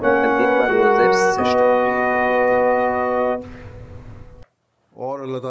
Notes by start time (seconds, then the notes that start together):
0.00 A#3 C#4 C#5 F#5
0.37 B4
0.68 G#3 F#4 A#4
1.00 F#3
1.37 B3 B4 D#5